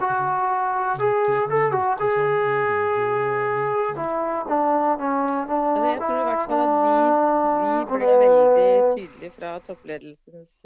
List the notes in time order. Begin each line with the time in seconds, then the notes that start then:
0.00 F#4
0.99 G#4
1.49 A4
1.71 F#4
1.99 G#4
3.96 E4
4.48 D4
4.98 C#4
5.47 D4
5.99 E4
6.48 D4
7.89 C4
7.98 B3